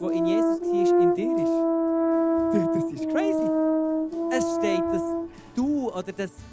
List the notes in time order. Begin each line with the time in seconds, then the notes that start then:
0.00 E4
0.60 F4
1.17 E4
2.96 D#4
4.11 E4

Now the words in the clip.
der in Jesus war, in dir ist. Das ist crazy. Es steht, dass du oder dass